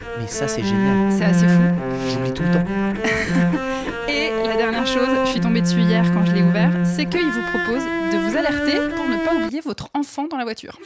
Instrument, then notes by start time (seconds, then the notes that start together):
cello
0.01 A#3
0.33 A3
0.60 G3
1.18 F3
1.77 C3
2.39 F3
2.66 G3
2.96 A3
3.28 F3
3.54 C4
3.89 A#3
4.13 A3
4.76 C4
5.35 F3
7.16 F4
7.73 E4
8.34 D4
8.90 E4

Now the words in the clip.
Mais ça, c'est génial. C'est assez fou. J'oublie tout le temps. Et la dernière chose, je suis tombée dessus hier quand je l'ai ouvert, c'est qu'il vous propose de vous alerter pour ne pas oublier votre enfant dans la voiture.